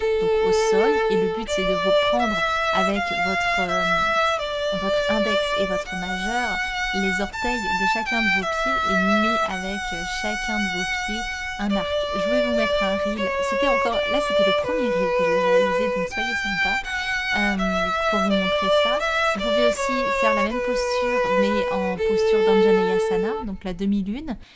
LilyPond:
\new Staff \with { instrumentName = "violin" } { \time 4/4 \tempo 4 = 82 a'2 d''4 e''4 | f''4 e''4 d''2 | fis''2 a''4 g''8 e''8~ | e''4 fis''2. |
d''2 cis''4 d''4 | b'2 g''4 fis''4 | e''4 d''4 e''8 d''8 cis''4 | b'2 a'2 | }